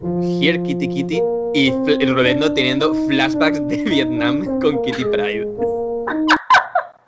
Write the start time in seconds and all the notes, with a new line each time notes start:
0.02 F3
1.11 A#3
1.66 C4
2.23 D4
2.79 D#4
3.34 D4
3.90 D#4
4.16 D4
4.45 C4
4.72 A#3
4.99 G#3
5.58 A#3
6.09 D#4